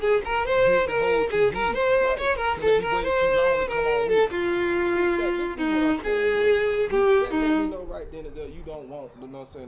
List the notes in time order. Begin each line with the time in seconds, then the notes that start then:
0.00 G#4
0.25 A#4
0.46 C5
0.86 A#4
1.31 G#4
1.54 A#4
1.74 C5
2.17 C#5
2.36 A#4
2.61 A4
2.82 A#4
3.03 C5
3.68 A#4
4.08 A4
4.30 F4
5.57 D#4
6.04 G#4
6.90 G4
7.30 D#4